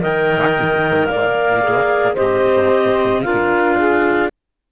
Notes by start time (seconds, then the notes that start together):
0.00 D#3 A#4 D#5 G5
1.05 A#3 D5 F5
1.63 G#4
2.14 C4 G4 C5 D#5
3.22 D4 F4 A#4 F5
3.76 G#4